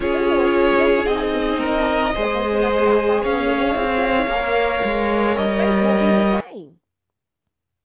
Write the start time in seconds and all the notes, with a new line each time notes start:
0.00 C#4 F4 G#4 C#5
1.05 C4 D#4 D#5
1.59 A#4
2.14 G#3 G#4 C5
3.22 C#4 C#5 F5
3.75 C4
4.27 A#3 A#4
4.84 G#3
5.36 G3 D#5